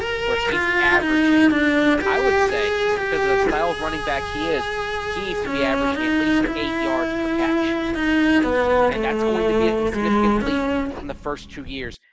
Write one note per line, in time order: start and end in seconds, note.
0.00 0.50 A#4
0.51 1.01 F4
1.01 1.50 D#4
1.50 2.00 D4
2.01 2.49 G4
2.49 2.97 G#4
2.97 3.47 G4
3.50 5.45 G#4
5.45 5.95 C#4
5.95 6.44 D#4
6.46 7.94 E4
7.94 8.43 D#4
8.43 8.93 B3
8.93 9.92 A3
9.92 10.41 G#3
10.41 10.90 C#4